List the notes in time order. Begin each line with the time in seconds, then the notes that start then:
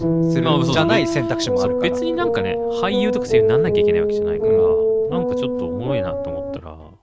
0.00 E3
0.73 E4
1.46 B3
2.21 A#3
2.90 B3
3.29 A3
3.66 G#3
4.40 A3
5.10 B3
5.85 C#4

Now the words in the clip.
するじゃない選択肢もあるから。別になんかね俳優とか声優になんなきゃいけないわけじゃないから、なんかちょっとおもろいなと思ったら